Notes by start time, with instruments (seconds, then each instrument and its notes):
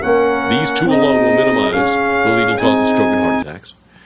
0.00 tuba A#3, trombone C#4, horn A#4, trumpet F#5
0.84 tuba C4, trombone D#4, horn G#4, trumpet D#5
1.72 trombone C#4, tuba C#4, trumpet F5
2.57 tuba C4, trombone D#4, trumpet G#5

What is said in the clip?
These two alone will minimize the leading cause of stroke and heart attacks,